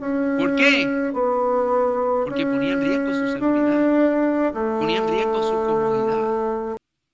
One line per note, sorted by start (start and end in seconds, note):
0.00 1.13 C#4
1.13 2.26 B3
2.28 3.40 C#4
3.40 4.53 D4
4.53 6.77 A3